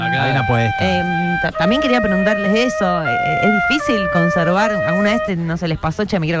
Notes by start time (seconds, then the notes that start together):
0.00 G5
1.53 D#5
3.03 F5
3.79 D5
4.56 D#5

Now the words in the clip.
claro. Hay una apuesta. Eh, ta- también quería preguntarles eso. ¿Es difícil conservar? ¿Alguna vez te- no se les pasó? Che, me quiero